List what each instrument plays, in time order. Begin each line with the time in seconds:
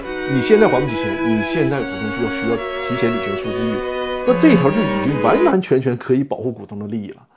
0.00 cello D#4, viola F#4, violin B4 F#5
0.86 cello E4, viola E4, violin G#5
1.70 cello A#3, viola C#4, violin C#5 F#5
2.57 viola F#4, violin E5
3.41 cello B3, violin D#5
3.80 violin B4
4.24 cello F3, viola G#4, violin C#5
4.66 cello G3, viola D#4, violin A#4
5.07 cello G#3, violin G#4 B4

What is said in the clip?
你现在还不起钱，你现在股东就要需要提前履行出资义务。那这一条就已经完完全全可以保护股东的利益了。